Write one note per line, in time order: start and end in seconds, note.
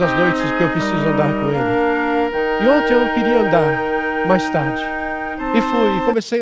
0.00 0.74 C4
0.00 1.54 D#4
0.00 0.34 G4
0.00 1.52 D#5
0.38 0.76 G#4
0.78 1.53 G3
0.78 5.37 A#4
1.52 2.30 A#3
1.52 2.31 D4
1.52 2.29 F5
2.31 4.62 D#3
2.31 6.14 D#4
2.31 5.38 G5
4.64 5.38 D#4
5.37 6.14 C4
5.37 6.14 C5
5.37 6.14 A5